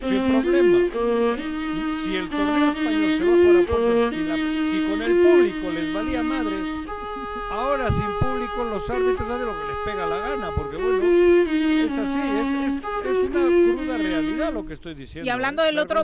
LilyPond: \new Staff \with { instrumentName = "viola" } { \time 4/4 \tempo 4 = 131 c'4 f'4 ais4 dis'4~ | dis'4 d'4 dis'4 f'4 | ais4 dis'2 f'4 | dis'2. gis'4~ |
gis'2.~ gis'8 fis'8 | gis'2.~ gis'8 fis'8 | f'4 dis'4 cis'2 | gis'8 fis'8 f'4 dis'2 | }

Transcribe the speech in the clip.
sin problema. Si el torneo español se va a jugar a puertas, sin la, si con el público les valía madres, ahora sin público los árbitros hacen lo que les pega la gana, porque bueno, es así, es, es, es una cruda realidad lo que estoy diciendo. Y hablando ¿eh? del otro.